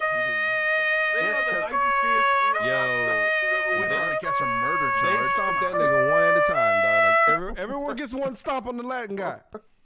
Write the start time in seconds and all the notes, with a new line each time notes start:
0.00 D#5
1.71 C#5
2.53 D#5
4.23 C#5
5.72 D5
6.54 E5